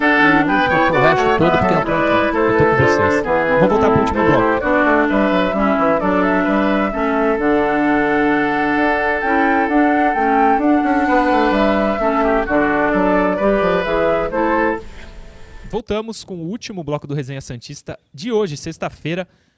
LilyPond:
<<
  \new Staff \with { instrumentName = "flute" } { \time 4/4 \tempo 4 = 130 fis''4 g''4 fis''4 e''4 | d''4 c''8 b'8 c''4 b'4 | a'4 c''4 d''4 e''4~ | e''4 d''8 e''2~ e''8 |
fis''1 | g''4 fis''4 g''4 fis''4~ | fis''4 e''2 d''4~ | d''2 e''4 c''4 | }
  \new Staff \with { instrumentName = "oboe" } { \time 4/4 a'4 b'8 cis''8 d''8 cis''8 b'8 a'8 | b'4 a'2 gis'4 | e'4 a'8 g'8 fis'4 b'4 | e'4 a'4 b'4 a'4~ |
a'1~ | a'1 | b'2 a'8 g'8 fis'4 | a'4 b'2 a'4 | }
  \new Staff \with { instrumentName = "clarinet" } { \time 4/4 d'4. e'8 fis'4 b4 | e'2 f'8 d'8 b8 c'16 d'16 | c'4 e'4 d'2 | cis'4 d'2 cis'4 |
d'1 | e'4 d'4 cis'4 d'4~ | d'2 cis'4 d'4~ | d'4 g'4 gis'4 e'4 | }
  \new Staff \with { instrumentName = "bassoon" } { \time 4/4 d'8 cis'8 b4. a8 gis8 fis8 | gis4 a4 d4 e4 | a,4 a4 b8 a8 g8 fis8 | g8 e8 fis4 g4 a4 |
d2. d'4 | cis'4 d'4 a4 d'8 cis'8 | b8 a8 g4 a4 d4 | fis4 g8 f8 e4 a4 | }
>>